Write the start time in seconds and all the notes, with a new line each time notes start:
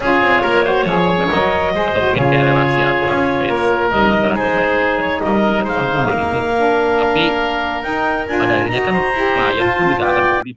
0.00 C#4 F4 G#4 C#5
0.20 C4
0.42 A#3 A#4
0.64 F#4 C5
0.85 F3 G#4 C#5
1.30 F#3 A#4 D#5
1.73 G#3 G#4 C5
1.97 F#4
2.15 C#3 F4 G#4 C#5
3.07 C#4
3.48 A#3 A#4
3.90 G3 D#4 D#5
4.33 G#3 G#4 C5
5.00 C#5
5.20 G3 A#4 D#5
5.64 G#3 C5 F5
6.08 A#3 A#4
6.56 D4
7.82 D#4 G5
8.27 D4 F4 G#5
8.67 D#4 F#4 A#5
8.92 C5
9.13 E4 G4
9.55 F4 A5
9.99 B3 D5 G5